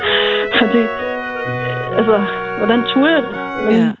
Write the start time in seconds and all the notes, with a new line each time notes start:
0.00 G#3 G#4 B4 E5
0.50 A#3 F#4 C#5
0.98 B3 D#5
1.20 B4
1.34 A#4
1.42 B2 B4
1.89 F#3 A#4 C#5
3.32 C#4 F#5
3.54 G#3 B4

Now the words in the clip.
Fordi, øh, altså, hvordan turde jeg det? Men Ja.